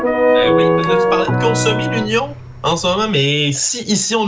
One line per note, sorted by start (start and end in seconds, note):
0.00 0.82 B3
0.00 0.43 B3
0.00 0.44 D#4
0.00 0.45 D#5
0.44 0.85 E3
0.44 0.85 G#4
0.44 1.27 C#5
0.86 1.27 F#3
0.86 1.27 A#3
0.86 1.07 F#4
1.08 1.28 E4
1.27 2.09 B2
1.27 2.11 F#3
1.27 2.10 D#4
1.27 2.09 B4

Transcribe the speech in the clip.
Ben oui, là, tu parlais de consommer l'union en ce moment, mais si ici on